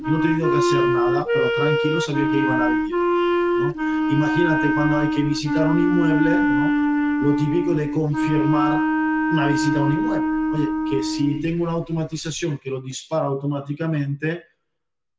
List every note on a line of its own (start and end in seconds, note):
0.00 0.39 D#4
0.39 1.22 F4
1.25 2.08 A#4
2.09 2.88 D#4
2.88 3.72 F4
3.74 5.41 D#4
5.42 8.09 D4
8.09 11.43 D#4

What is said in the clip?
Yo no he tenido que hacer nada, pero tranquilo sabía que iban a venir. ¿no? Imagínate cuando hay que visitar un inmueble, ¿no? lo típico de confirmar una visita a un inmueble. Oye, que si tengo una automatización que lo dispara automáticamente,